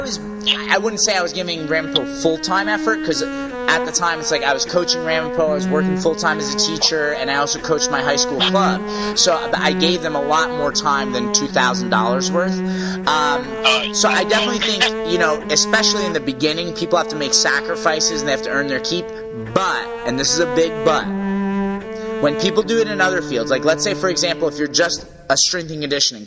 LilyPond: \new Staff \with { instrumentName = "cello" } { \time 4/4 \tempo 4 = 77 gis2 cis'4 dis'4 | cis'8 b8 ais4 b4 fis8. gis16~ | gis8. ais4 b4 fis8 gis8 ais16~ | ais16 fis8 b4 gis4 fis4~ fis16~ |
fis8. b8 a8 gis4 a4 gis16~ | gis8. a2.~ a16~ | a4 ais4 b8 a8 g4 | a4 d2. | }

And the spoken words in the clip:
was, I wouldn't say I was giving Ramapo full time effort because at the time, it's like I was coaching Ramapo, I was working full time as a teacher, and I also coached my high school club. So I gave them a lot more time than two thousand dollars worth. Um, so I definitely think you know, especially in the beginning, people have to make sacrifices and they have to earn their keep. But, and this is a big but, when people do it in other fields, like let's say for example, if you're just a strength and conditioning